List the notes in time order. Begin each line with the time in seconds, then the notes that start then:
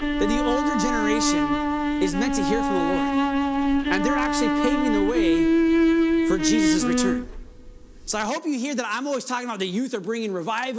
0.00 D4
2.13 C#4
3.84 D4
5.14 E4
6.38 D#4
6.80 B3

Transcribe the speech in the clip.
that the older generation is meant to hear from the Lord. And they're actually paving the way for Jesus' return. So I hope you hear that I'm always talking about the youth are bringing revival